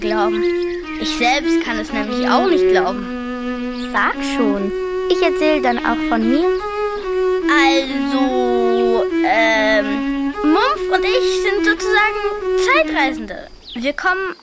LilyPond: \new Staff \with { instrumentName = "viola" } { \time 4/4 \tempo 4 = 145 f'2 dis'4. e'8 | dis'8 cis'8 b4 fis4 b4~ | b2 cis'4 fis'4~ | fis'2 dis'4 e'8 fis'8 |
gis'4 fis'4 e'4 cis'4 | fis'2 e'8 dis'8 cis'4~ | cis'4 gis'4 fis'2 | e'8 fis'8 gis'4 fis'8. e'16 dis'4 | }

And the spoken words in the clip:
glauben. Ich selbst kann es nämlich auch nicht glauben. Sag schon. Ich erzähle dann auch von mir. Also, ähm, Mumpf und ich sind sozusagen Zeitreisende. Wir kommen